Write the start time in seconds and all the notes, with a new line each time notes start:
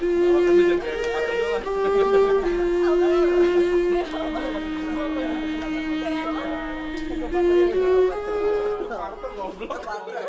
0.00 F4
0.81 A#4
1.64 G4
2.42 F4
4.06 D#4
7.30 F4
7.71 F#4
8.11 G#4